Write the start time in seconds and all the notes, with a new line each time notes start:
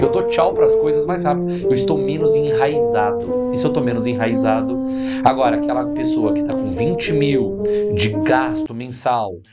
0.00 A#3
0.54 A3
1.06 F3
1.62 G3
2.18 A3
2.72 A#3
3.27 B3
4.30 C4
5.42 D4
5.95 D#4
6.21 D4
6.48 C4
6.76 A#3
7.06 G#3
7.30 G3
7.57 G#3
8.12 D#4